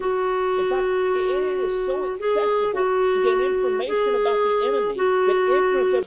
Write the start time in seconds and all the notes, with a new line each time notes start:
0.00 F#4
2.19 G#4
2.73 F#4
3.86 G#4
4.95 F#4